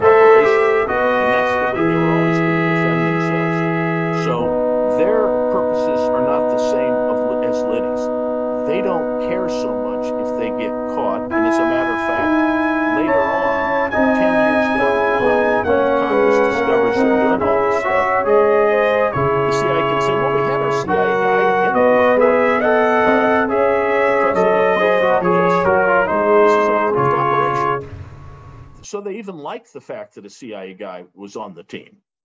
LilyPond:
<<
  \new Staff \with { instrumentName = "trumpet" } { \time 4/4 \tempo 4 = 69 e''4 dis''4 e''2~ | e''4 fis''2.~ | fis''1~ | fis''4 gis''2 a''4 |
gis''2 fis''2 | e''4 dis''4 cis''2 | fis''4 dis''8 e''8 fis''4 e''4 | dis''4 cis''8 ais'8 c''4 cis''4 | }
  \new Staff \with { instrumentName = "horn" } { \time 4/4 c''4 b'2.~ | b'1~ | b'1~ | b'2. cis''4 |
dis''4 gis'4 cis''8 b'8 ais'4 | gis'8 cis''4 c''8 gis'2 | ais'4 b'4 dis''4 cis''4~ | cis''8 c''8 cis''4 gis'2 | }
  \new Staff \with { instrumentName = "trombone" } { \time 4/4 a'8 g'8 fis'4 gis'2~ | gis'4 dis'2.~ | dis'1~ | dis'4 e'2. |
dis'4 e'8 dis'8 cis'4. dis'8 | e'8 fis'8 gis'4 e'2 | fis'4. gis'8 a'4 gis'4 | a'8 gis'16 fis'16 gis'8 fis'16 f'16 dis'4 f'4 | }
  \new Staff \with { instrumentName = "tuba" } { \time 4/4 a4 b4 e2~ | e4 b2.~ | b1~ | b4 e'4 dis'4 cis'4 |
c'4 cis'8 b8 ais8 gis8 ais8 c'8 | cis'4 gis4 cis2 | fis4 b4. c'8 cis'4 | fis4 f8 fis8 gis4 cis4 | }
>>